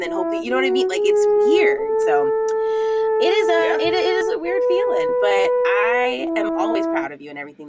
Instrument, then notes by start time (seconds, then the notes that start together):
horn
0.00 E4
0.47 F#4
0.91 G#4
1.77 A4
4.44 B4
6.18 E4